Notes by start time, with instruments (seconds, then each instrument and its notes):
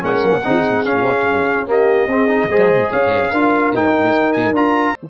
0.00 tuba G#3, trombone C#4, horn A#4, trumpet F#5
0.23 tuba A#3
0.44 tuba C4, trombone D#4, horn G#4
0.84 tuba C#4, trombone C#4, trumpet F5
1.66 trombone A#3, horn G4, trumpet D#5
2.07 tuba C4, trombone C4, horn G#4
2.27 trombone D#4
2.48 tuba G#3, trombone G#4, horn C5
2.89 tuba C#4, horn C#5, trumpet F5
3.30 tuba D4, trombone F4, horn A#4
3.73 tuba D#4, trombone D#4, trumpet G5
4.32 trumpet G#5
4.52 tuba D4, trombone F4, trumpet A#5